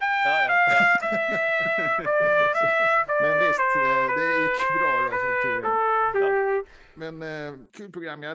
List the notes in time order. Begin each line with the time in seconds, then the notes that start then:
0.00 G5
0.48 F5
1.01 E5
2.05 D5
2.54 E5
3.08 D5
3.58 C5
4.08 B4
4.58 C5
5.11 B4
5.63 A4
6.14 G4